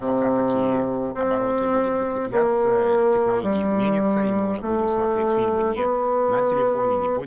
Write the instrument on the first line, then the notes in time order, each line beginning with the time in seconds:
bassoon
0.00 C3
1.14 C4
2.31 A#3
3.42 G3
4.62 A3
5.75 B3